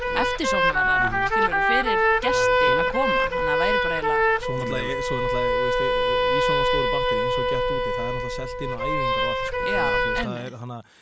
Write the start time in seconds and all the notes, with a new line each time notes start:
0.00 B4
0.43 C5
0.73 F#4
1.11 G4
1.30 A4
1.50 G4
1.84 A4
2.22 B4
2.93 C5
3.31 B4
4.02 A4
4.41 B4
8.78 C5
9.52 B4